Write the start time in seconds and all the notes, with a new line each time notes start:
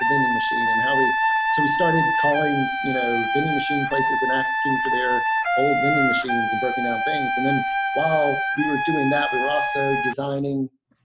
0.00 A5
2.33 G5
3.90 A5
5.45 F5
6.28 G5
8.57 G#5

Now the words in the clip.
the vending machine? And how we, so we started calling, you know, vending machine places and asking for their old vending machines and broken down things. And then while we were doing that, we were also designing